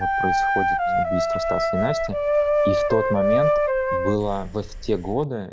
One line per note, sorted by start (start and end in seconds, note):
0.00 0.78 G5
0.78 1.04 F5
1.04 2.09 E5
2.11 2.89 D5
2.89 3.14 C5
3.14 3.67 D5
3.67 4.19 C5